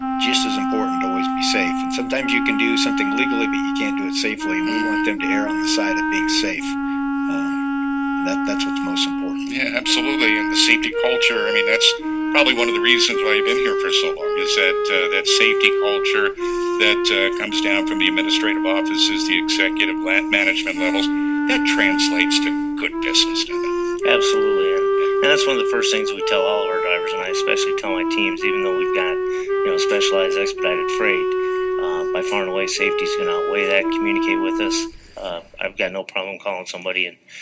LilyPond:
\new Staff \with { instrumentName = "clarinet" } { \time 4/4 \tempo 4 = 55 c'2 cis'2 | dis'8. cis'16 dis'4 cis'2~ | cis'4 dis'4 ais'4 dis'8 f'8 | g'4 gis'4 g'4 f'4 |
dis'2. d'4~ | d'4 e'8 f'8 g'2 | a'4 g'8 e'8 fis'4 g'4 | fis'2 gis'4 e'4 | }